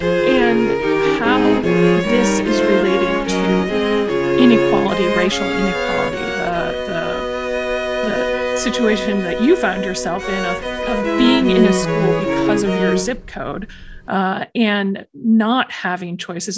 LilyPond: <<
  \new Staff \with { instrumentName = "violin" } { \time 4/4 \tempo 4 = 147 c''4 ais'2 gis'4 | cis''2 c''4 cis''4 | dis''2 cis''2 | dis''4 f''2 fis''4 |
dis''1~ | dis''1~ | dis''4 fis''4 dis''4 e''4 | dis''4 cis''2 dis''4 | }
  \new Staff \with { instrumentName = "violin" } { \time 4/4 gis'2 g'4 dis'4 | gis'4 ais'4 f'2 | ais'4 gis'2. | c''4 cis''2. |
b'1~ | b'1~ | b'4 cis''4 b'4. ais'8 | b'2 ais'8 gis'8 ais'4 | }
  \new Staff \with { instrumentName = "viola" } { \time 4/4 f'2 dis'8 cis'8 c'4 | f'4 dis'2 cis'4~ | cis'4 c'4 f'2 | gis'2. fis'4~ |
fis'1~ | fis'1~ | fis'2. e'4 | fis'4 gis'4 e'4 fis'4 | }
  \new Staff \with { instrumentName = "cello" } { \time 4/4 f8 dis8 cis4 dis4 gis,4 | f4 g4 a4 ais8 gis8 | fis4 gis4 cis2 | gis4 cis'4 b4 ais4 |
b1~ | b1~ | b4 ais4 b8 ais8 gis4 | fis4 e4 cis4 fis4 | }
>>